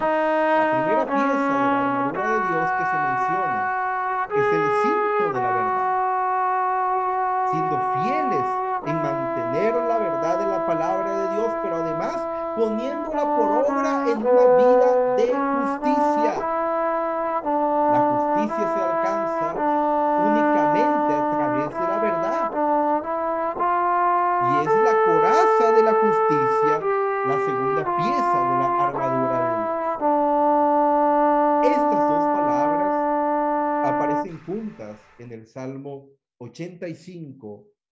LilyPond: \new Staff \with { instrumentName = "trombone" } { \time 4/4 \tempo 4 = 56 dis'4 cis'4 fis'2 | gis'4 fis'2.~ | fis'16 e'2.~ e'8.~ | e'16 d'8 cis'8 b4 cis'8 d'8 e'8.~ |
e'16 d'4 e'4 d'4.~ d'16~ | d'16 e'8. d'8 e'8 f'4 a'4~ | a'4 g'4 f'4 e'4 | d'1 | }